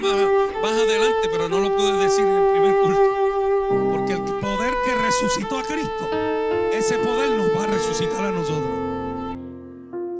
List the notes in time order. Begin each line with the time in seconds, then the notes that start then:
0.00 G4
0.54 A4
1.49 G4
4.42 B4
5.41 A4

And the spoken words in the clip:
más, más adelante, pero no lo pude decir en el primer culto. Porque el poder que resucitó a Cristo, ese poder nos va a resucitar a nosotros.